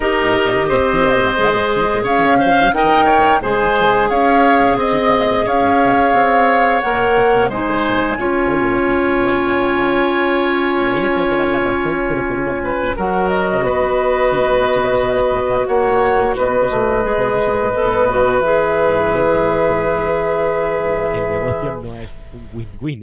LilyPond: <<
  \new Staff \with { instrumentName = "flute" } { \time 4/4 \tempo 4 = 88 dis''2. f''4 | g''4 gis''4 f''4 dis''4 | f''2 fis''4 gis''4~ | gis''1~ |
gis''2. fis''8 dis''8~ | dis''2. fis''4 | dis''2. e''4~ | e''1 | }
  \new Staff \with { instrumentName = "oboe" } { \time 4/4 ais'4 c''2 cis''8 f''8 | dis''8 cis''8 c''4 cis''4 dis''4 | cis''2. c''4 | cis''1~ |
cis''2~ cis''8 b'8 ais'4 | b'2. cis''4 | b'1~ | b'1 | }
  \new Staff \with { instrumentName = "clarinet" } { \time 4/4 g'2 gis'4. c''8 | ais'4 gis'2.~ | gis'2 ais'4 dis'4 | f'1~ |
f'2. fis'4~ | fis'1~ | fis'4 gis'4 a'8 fis'8 gis'4~ | gis'1 | }
  \new Staff \with { instrumentName = "bassoon" } { \time 4/4 dis'4 c'4 gis4 cis'4 | dis'4 gis4 cis'4 c'4 | cis'4 c'4 ais4 gis4 | cis'1~ |
cis'2. fis4 | b2. ais4 | b8 a8 gis4 b4 e4~ | e1 | }
>>